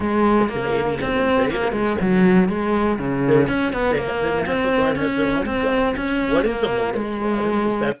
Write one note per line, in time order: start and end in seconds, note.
0.00 0.48 G#3
0.48 0.98 A#3
1.01 1.50 C4
1.50 1.72 A#3
1.72 1.96 G#3
2.00 2.48 F#3
2.48 2.98 G#3
2.98 3.48 C#3
3.48 3.72 C#4
3.72 3.95 B3
3.95 4.45 A#3
4.46 4.95 C4
4.95 5.45 C#4
5.45 5.95 C4
5.96 6.45 C#4
6.45 6.94 A#3
6.94 7.92 G#3